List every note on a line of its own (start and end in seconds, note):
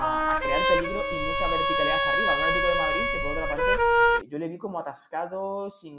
0.00 0.40 D#4
0.40 0.82 C5
0.83 3.56 C#5
3.57 3.77 B4
3.77 4.19 A#4